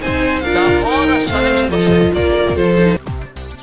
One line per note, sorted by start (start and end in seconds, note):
0.00 0.43 C4
0.00 0.43 D#4
0.00 0.43 C5
0.00 0.40 G#5
0.40 0.83 D4
0.40 0.86 F4
0.40 1.28 A#4
0.40 0.82 F5
0.83 1.26 D#4
0.83 1.28 D#4
0.83 1.26 G5
1.26 1.68 A3
1.26 1.71 C4
1.26 1.70 C5
1.26 1.69 F5
1.68 2.11 F3
1.68 2.77 F4
1.68 2.12 A4
1.68 2.13 D#5
2.14 2.56 A#3
2.14 2.56 A#4
2.14 2.56 D5
2.56 2.97 F3
2.56 2.97 A4
2.56 2.97 C5
2.78 2.97 D#4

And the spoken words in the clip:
לאור השלם של משיח